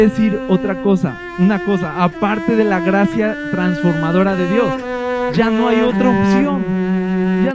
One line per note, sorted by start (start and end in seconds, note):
0.00 1.07 C4
1.07 2.13 F4
2.13 3.20 E4
3.20 4.27 D4
4.30 4.79 C4
4.79 5.33 B3
5.36 5.90 A3
5.91 6.43 G3
6.43 7.50 F#3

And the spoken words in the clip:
decir otra cosa, una cosa, aparte de la gracia transformadora de Dios, ya no hay otra opción. Ya